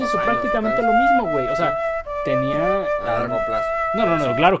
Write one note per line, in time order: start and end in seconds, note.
0.00 0.61 D5
0.62 0.81 E5
0.81 1.21 F5
1.22 2.04 E5
2.05 3.26 D5
3.26 4.49 E5